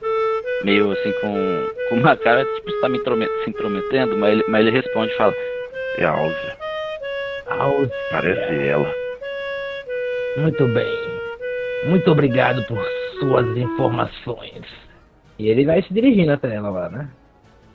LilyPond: \new Staff \with { instrumentName = "clarinet" } { \time 4/4 \tempo 4 = 137 a'4 b'8 a'8 b'4 a'4 | b'4 a'4 gis'4 a'4 | gis'4 a'2 b'4~ | b'4 c''4 cis''4 dis''4 |
cis''4 b'4 cis''4 b'4~ | b'4 cis''4. b'4. | ais'2 b'2 | cis''4 b'4 fis'4 e'4 | }